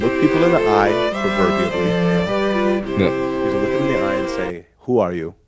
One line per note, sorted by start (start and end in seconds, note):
0.00 0.28 C4
0.00 0.55 E4
0.00 0.55 G4
0.00 0.84 C5
0.28 0.56 B3
0.55 1.11 A3
0.55 1.11 F4
0.55 0.83 A4
0.84 1.11 B4
0.84 1.14 D5
1.11 1.67 G3
1.11 1.68 G4
1.11 2.25 C5
1.11 1.70 E5
1.70 2.26 F3
1.70 2.27 A4
1.70 2.83 D5
2.26 2.83 G3
2.26 2.53 G4
2.26 2.82 B4
2.53 2.81 F4
2.83 3.96 C3
2.83 4.50 E4
2.83 4.50 G4
2.83 4.50 C5
3.96 4.24 C4
4.24 4.50 A#3